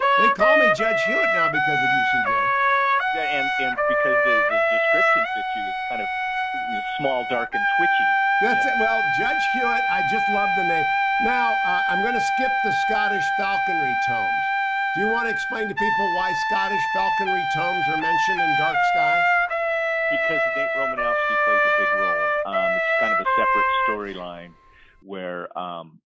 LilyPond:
\new Staff \with { instrumentName = "trumpet" } { \time 4/4 \tempo 4 = 80 cis''8 dis''8 e''4 fis''4 cis''4 | fis''4 d''4 e''4 fis''4~ | fis''2 g''2~ | g''1~ |
g''1~ | g''4 a''2 g''4 | a''8 g''8 f''4 e''2 | d''2 e''4 c''4 | }